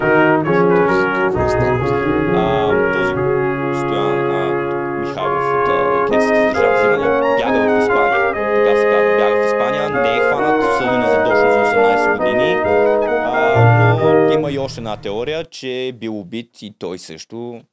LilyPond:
<<
  \new Staff \with { instrumentName = "trumpet" } { \time 4/4 \tempo 4 = 133 ais'4 cis''8 b'8 ais'4 gis'4~ | gis'2 ais'4 gis'4~ | gis'2.~ gis'8 cis''8~ | cis''4. dis''4 f''4 fis''8 |
ais''8 gis''8 fis''8 f''4 dis''4.~ | dis''2 f''4 fis''4~ | fis''4 f''2 dis''4 | f''8 fis''16 gis''16 fis''8 f''4. dis''4 | }
  \new Staff \with { instrumentName = "horn" } { \time 4/4 fis'4 gis'4 fis'2 | f'8 fis'8 gis'4. fis'4. | f'2.~ f'8 gis'8~ | gis'2~ gis'8 c''4 cis''8~ |
cis''8 gis'4. ais'8 c''4.~ | c''2 cis''8 c''8 ais'4 | dis''8 cis''8 b'4 ais'8 gis'8 fis'4 | b'4 ais'4. gis'8 g'4 | }
  \new Staff \with { instrumentName = "trombone" } { \time 4/4 dis'4 cis'2 dis'4 | cis'1~ | cis'2.~ cis'8 f'8~ | f'4. dis'4 gis'4 cis'8~ |
cis'8 dis'4 f'8 g'8 gis'4.~ | gis'2. fis'8 f'8 | dis'2 d'4 dis'4~ | dis'2 d'4 ais4 | }
  \new Staff \with { instrumentName = "tuba" } { \time 4/4 dis4 f4 fis4 b,,8 b,8 | cis8 dis8 f8 cis8 fis4 cis4~ | cis1~ | cis8 cis'4 c'4 ais8 gis8 ais8~ |
ais8 c'4 cis'4 gis4.~ | gis2 cis'8 ais8 dis'8 cis'8 | b8 ais8 gis4 ais4 b8 ais8 | gis4 ais4 ais,4 dis4 | }
>>